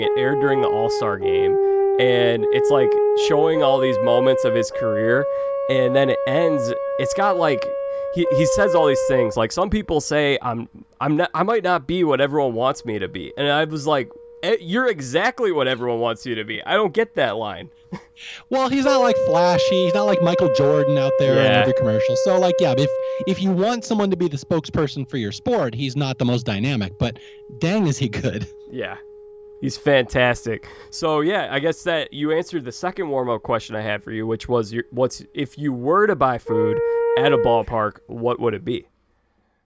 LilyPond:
\new Staff \with { instrumentName = "horn" } { \time 4/4 \tempo 4 = 51 gis'4 g'4 gis'4 c''4 | cis''2. c''4 | ais'1~ | ais'1 |
c''1 | gis'1~ | gis'1~ | gis'2. ais'4 | }